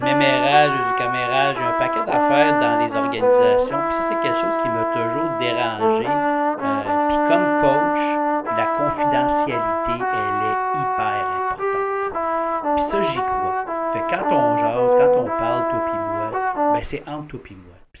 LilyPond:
\new Staff \with { instrumentName = "trombone" } { \time 4/4 \tempo 4 = 114 d'4 fis'2 e'4 | d'4. cis'8 b4 e'4~ | e'2. a8 d'8~ | d'8 cis'8 d'2. |
e'4 d'4 e'4 fis'4~ | fis'2 g'4 e'4 | d'8 e'8 fis'4 e'4 d'4 | b4 e'2 fis'8 d'8 | }